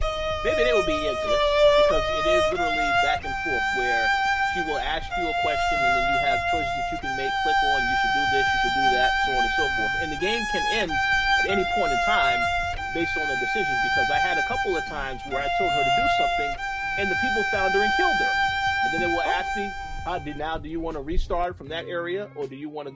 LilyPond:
\new Staff \with { instrumentName = "violin" } { \time 4/4 \tempo 4 = 94 dis''2 d''4 dis''4 | f''4 g''2. | f''2. g''4~ | g''1 |
gis''4 g''4 f''2 | g''1 | f''2 g''2~ | g''1 | }